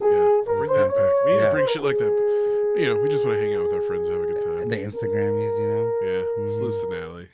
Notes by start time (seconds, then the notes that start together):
0.00 G#4
0.46 A#4
0.67 C5
0.89 C#5
1.56 C5
1.67 A#4
1.81 G#4
4.93 A#4